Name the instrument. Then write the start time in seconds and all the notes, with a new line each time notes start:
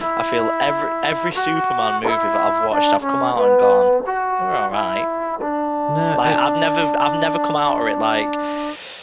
trombone
0.00 E4
1.35 F#4
2.07 E4
2.71 D4
3.01 C#4
3.36 B3
4.06 F#4
4.72 E4
5.41 D4